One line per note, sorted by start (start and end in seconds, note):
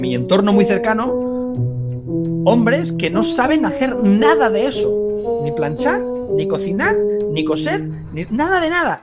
0.00 0.50 F#3
0.50 1.03 A#3
1.04 1.56 B3
1.56 2.06 B2
2.06 3.12 E3
3.13 3.39 E4
3.44 3.66 D#4
3.66 3.90 C#4
3.90 4.17 B3
4.18 4.71 A3
4.73 5.24 G#3
5.24 5.77 A#3
5.78 6.28 B3
6.28 6.80 G3
6.83 7.34 G#3
7.34 7.86 D#3